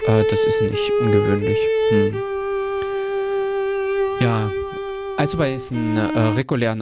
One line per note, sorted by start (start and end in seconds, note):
0.00 0.71 A4
0.71 1.41 G#4
1.41 2.12 A4
2.12 5.69 G4
5.73 6.42 D#4